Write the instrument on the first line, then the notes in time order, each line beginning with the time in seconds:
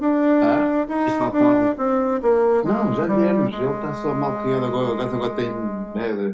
bassoon
0.00 D4
0.88 D#4
1.32 D4
1.77 C4
2.22 A#3
2.63 G#3
3.07 G3
3.51 G#3